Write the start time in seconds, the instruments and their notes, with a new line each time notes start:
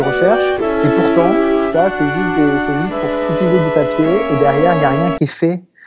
0.00 double bass B3, viola F#4, violin D5, clarinet F#5
0.29 clarinet G5
0.59 double bass C#4, viola E4, violin A4, clarinet E5
1.17 violin G4
1.71 viola D4, double bass D4, violin F#4, clarinet F#5
2.89 double bass G#3, violin B4, clarinet E5
4.03 double bass A#3, viola C#4, violin C#5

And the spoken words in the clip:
recherche. Et pourtant, ça c'est juste pour utiliser du papier. Et derrière, il n'y a rien qui est fait